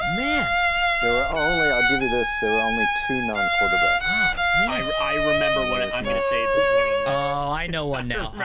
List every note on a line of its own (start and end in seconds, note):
0.00 1.33 F5
1.35 2.00 F#5
2.00 3.34 G#5
3.35 4.00 F5
4.00 4.34 F#5
4.36 4.68 F5
4.68 6.02 D#5
6.04 7.37 C#5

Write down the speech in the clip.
man. There were only, I'll give you this, there were only two non quarterbacks. Oh, man. I, I remember one. I'm going to say one of them next. Oh. I know one now. I remember